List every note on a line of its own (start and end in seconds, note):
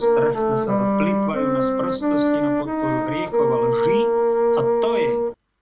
0.00 0.33 A#3
0.33 0.66 A3
0.66 1.32 G3
1.32 1.99 C4
1.99 2.65 D4
2.65 3.31 D#4
3.31 5.31 A#3